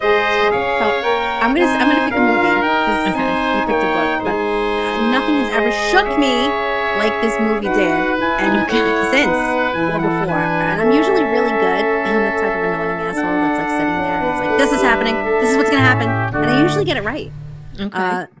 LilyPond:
<<
  \new Staff \with { instrumentName = "trumpet" } { \time 4/4 \tempo 4 = 114 dis''4 f''4 g''4 gis''4 | f''4 g''4 gis''4 g''4 | gis''2~ gis''8 dis''4 e''8~ | e''2~ e''8 fis''4 gis''8~ |
gis''8 fis''2 gis''8 fis''8 gis''8~ | gis''8 e''2.~ e''8~ | e''4 fis''2. | e''2. d''4 | }
  \new Staff \with { instrumentName = "oboe" } { \time 4/4 c''4 cis''2 c''4 | ais'2 c''4 cis''4 | c''2.~ c''8 cis''8~ | cis''2~ cis''8 b'4.~ |
b'8 cis''4 b'4. a'8 b'8~ | b'8 a'2.~ a'8~ | a'2. b'4~ | b'4 a'4. g'8 fis'4 | }
  \new Staff \with { instrumentName = "saxophone" } { \time 4/4 gis'2 ais'4 dis'4 | f'4 dis'2.~ | dis'2~ dis'8 gis'4.~ | gis'2~ gis'8 fis'4 e'8 |
dis'8 e'4 dis'4 e'4 d'8~ | d'8 cis'2.~ cis'8~ | cis'4 d'2.~ | d'2 cis'4 a4 | }
  \new Staff \with { instrumentName = "tuba" } { \time 4/4 gis4 cis'4 ais4 c'4 | d'4 dis'4 c'4 ais4 | gis2.~ gis8 cis'8~ | cis'2~ cis'8 dis'4 e'8~ |
e'8 a4 b4 e4.~ | e8 a2.~ a8~ | a4 d'4. cis'8 b8 a8 | g4 a4 a,4 d4 | }
>>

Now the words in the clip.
So So I'm gonna I'm gonna pick a movie because okay, you picked a book, but uh, nothing has ever shook me like this movie did, and Okay. since or before. And I'm usually really good. I'm the type of annoying asshole that's like sitting there and it's like, this is happening. This is what's gonna happen, and I usually get it right. okay, Uh,